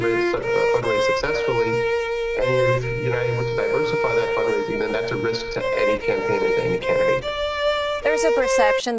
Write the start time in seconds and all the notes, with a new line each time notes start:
0.00 F4
0.42 A#4
0.83 C5
1.23 A#4
2.40 C5
2.81 A#4
5.59 C5
6.00 A#4
6.81 C5
7.21 D5
8.02 A#4
8.41 C5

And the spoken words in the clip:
raise, uh, fundraise successfully, and you're you're not able to diversify that fundraising, then that's a risk to any campaign and to any candidate. There's a perception